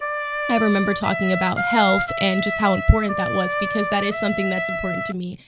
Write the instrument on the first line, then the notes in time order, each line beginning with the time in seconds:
trumpet
0.00 D5
1.02 E5
1.55 F5
2.07 E5
3.08 D5
4.10 E5